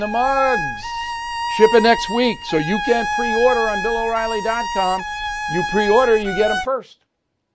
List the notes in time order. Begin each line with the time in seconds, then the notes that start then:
0.00 G#5
0.83 A#5
2.48 G#5
4.15 A#5
4.99 G#5
6.24 F#5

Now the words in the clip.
the mugs. Shipping next week. So you can pre order on BillO'Reilly.com. You pre order, you get them first.